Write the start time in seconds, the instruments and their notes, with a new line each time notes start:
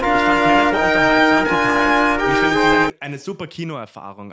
0.00 cello D4, trombone F4, trumpet A#4, violin F5
0.73 cello D#4, trombone D#4, violin G5
1.45 cello D4, trombone F4, violin G#5
2.18 cello D#4, trombone G4, violin G5
2.53 trombone G#4, trumpet C5